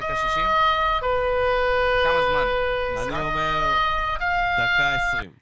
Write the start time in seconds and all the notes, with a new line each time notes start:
0.00 D#5
1.01 B4
3.13 D#5
4.20 F5